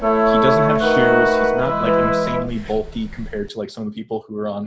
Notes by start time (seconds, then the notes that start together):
0.00 A3 E4 C#5
0.79 D#3 F#4 B4
1.64 E3 G#3 E4